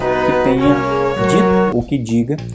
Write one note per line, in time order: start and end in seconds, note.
0.00 0.57 B3
0.00 0.55 D#4
0.00 0.86 F#4
0.00 0.57 B4
0.58 1.15 A#3
0.58 1.16 C#4
0.58 1.72 C#5
0.87 1.16 G#4
1.15 1.72 F#3
1.15 1.72 F#4
1.15 1.72 A#4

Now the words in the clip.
que tenha dito ou que diga